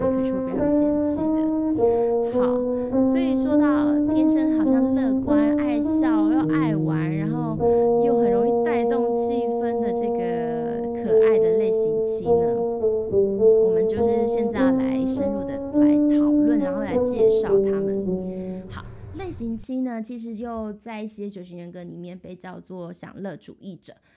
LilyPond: \new Staff \with { instrumentName = "tuba" } { \time 4/4 \tempo 4 = 103 c'4 d'4 dis'4 ais4 | b4 c'4 d'4 dis'4 | c'4 d'4 dis'4 dis4~ | dis4 ais2.~ |
ais2. a4~ | a4 ais4 a8 g8 a4 | ais4 c'4 cis'4 d'4~ | d'8 cis'8 b8 a8 g4 fis4 | }